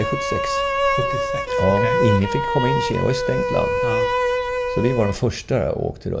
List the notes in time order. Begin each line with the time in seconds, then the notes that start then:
0.00 C#5
1.47 B4
2.22 A#4
2.93 B4